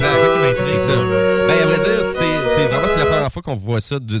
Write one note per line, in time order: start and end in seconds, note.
0.00 0.53 E3
0.00 0.53 G4
0.00 1.08 B4
0.00 0.53 E5
0.53 2.15 F#3
0.53 2.69 F#4
0.53 2.14 C#5
1.08 2.14 A#4
2.14 2.42 B3
2.14 3.22 B4
2.14 2.68 D#5
2.43 2.70 A#3
2.70 3.24 G#3
2.70 3.24 G#4
2.70 3.24 E5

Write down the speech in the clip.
C'est ça qui m'intrigue, moi. Là. Ben, à vrai dire, c'est c'est vraiment c'est la première fois qu'on voit ça du,